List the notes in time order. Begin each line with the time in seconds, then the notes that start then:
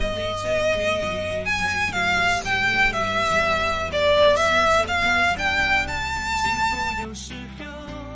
0.00 D#5
1.45 G#5
1.92 F5
2.44 G5
2.92 E5
3.92 D5
4.36 E5
4.87 F5
5.38 G5
5.87 A5